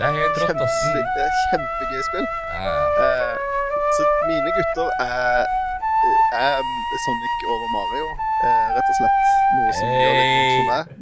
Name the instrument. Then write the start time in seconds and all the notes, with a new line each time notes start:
flute
0.00 D5
0.53 E5
1.04 F#5
1.56 E5
2.63 D5
3.18 C#5
3.70 D5
4.21 E5
4.74 F#5
5.80 A5
6.31 A#5
8.17 A5
8.68 G5
9.73 A5